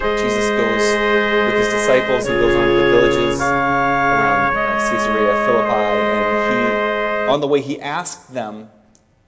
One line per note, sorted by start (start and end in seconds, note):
0.00 2.25 G#3
0.00 2.26 G#4
0.00 2.26 C5
0.00 2.23 D#5
2.23 4.51 C#3
2.23 3.40 F4
2.23 3.38 G#4
2.23 3.37 C#5
3.38 7.34 G#4
3.38 5.64 C#5
3.38 4.51 F5
4.53 7.34 G#3
4.53 7.34 D#5
5.64 7.34 C5